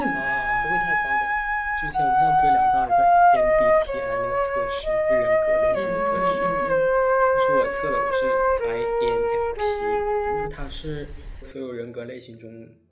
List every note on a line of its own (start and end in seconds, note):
0.00 1.90 G#5
1.92 2.87 F#5
2.88 3.35 F5
3.35 3.83 D#5
3.86 4.81 C#5
4.82 5.74 D#5
5.74 6.69 C#5
6.69 7.64 C5
7.64 8.11 C#5
8.11 8.58 C5
8.59 9.54 A#4
9.57 10.52 G#4